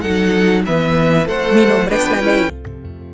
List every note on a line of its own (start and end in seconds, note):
0.00 0.66 F#3
0.00 0.65 D#4
0.00 0.63 A4
0.00 0.62 F#5
0.65 1.27 E3
0.65 1.25 B3
0.65 1.27 B4
0.65 1.27 E5
1.25 1.89 A3
1.25 1.87 A4
1.25 1.88 C5
1.25 1.89 F#5
1.88 2.19 B3
1.88 2.19 D4
1.88 2.50 B4
1.88 2.50 G5
2.20 2.50 C#4
2.20 2.50 E4